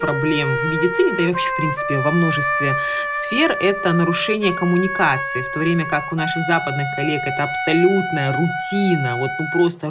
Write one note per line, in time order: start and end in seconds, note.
0.00 1.32 A#4
1.33 1.76 C5
1.76 4.40 D5
4.40 6.16 C#5
6.16 9.69 F#5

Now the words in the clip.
проблем в медицине, да и вообще, в принципе, во множестве сфер, это нарушение коммуникации. В то время как у наших западных коллег это абсолютная рутина. Вот ну просто